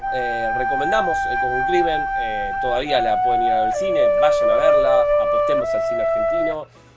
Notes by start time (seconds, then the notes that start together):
0.00 G5
2.83 F#5
3.73 D5
5.60 E5